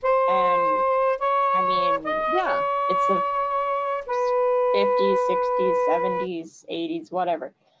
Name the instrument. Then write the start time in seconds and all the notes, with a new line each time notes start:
saxophone
0.02 C5
1.18 C#5
2.03 D#5
2.43 C#5
4.06 B4